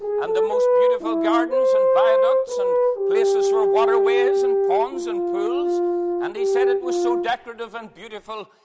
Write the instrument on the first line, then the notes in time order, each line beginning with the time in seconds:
horn
0.00 G#4
0.25 A4
0.49 B4
1.00 E4
1.49 C5
2.47 B4
2.95 G4
4.91 F4
6.35 G4
6.81 F4